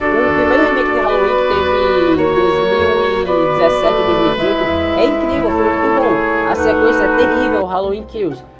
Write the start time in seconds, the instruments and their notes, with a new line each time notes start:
0.00 bassoon D4, clarinet F#4, oboe A4, flute D5
1.08 bassoon B3, oboe B4
2.16 bassoon A#3, flute C#5, oboe C#5
3.25 bassoon B3, oboe B4, flute D5
3.82 bassoon A3
4.36 bassoon G#3, clarinet E4, flute E5
5.45 bassoon A3, oboe A4, flute C#5
6.00 oboe G#4
6.54 clarinet D#4, oboe F#4, flute B4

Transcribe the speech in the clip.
O primeiro remake de Halloween que teve em 2017 ou 2018 é incrível, foi muito bom. A sequência é terrível, Halloween Kills.